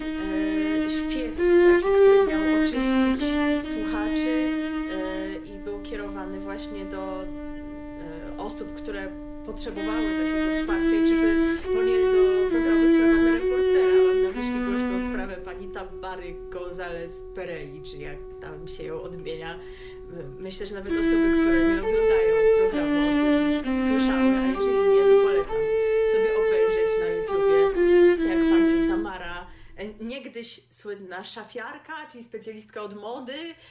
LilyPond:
\new Staff \with { instrumentName = "viola" } { \time 4/4 \tempo 4 = 66 dis'4. f'8 g'8 dis'8 c'8 d'8 | dis'2 d'2~ | d'2~ d'8. dis'4 e'16~ | e'8. fis'4 e'4 fis'4 b16~ |
b8. fis'2.~ fis'16~ | fis'2. e'4 | a'4 d'4 c'4 g'4 | a'2 g'8 f'8 e'4 | }